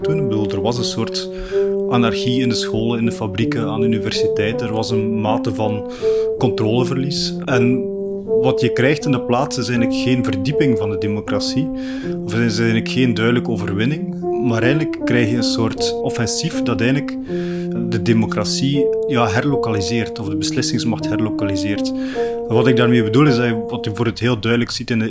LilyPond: \new Staff \with { instrumentName = "tuba" } { \time 4/4 \tempo 4 = 80 g4 fis4 g2 | fis8 d8 g8 a8 b8 g8 c'8 b8 | a8 g8 f4 g4 a4 | b4 c'4 a4 c'4 |
f2. f'8 e'8 | d'8 c'8 ais4 c'4 f4~ | f4 a4 ais4 dis4 | dis'8 d'8 c'8 ais8 a4 ais4 | }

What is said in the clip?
toen. Ik bedoel, er was een soort anarchie in de scholen, in de fabrieken, aan de universiteiten. Er was een mate van controleverlies. En wat je krijgt in de plaats is eigenlijk geen verdieping van de democratie. Of is eigenlijk geen duidelijke overwinning. Maar eigenlijk krijg je een soort offensief dat eigenlijk de democratie ja, herlokaliseert, of de beslissingsmacht herlokaliseert. wat ik daarmee bedoel is, dat wat je voor het heel duidelijk ziet in de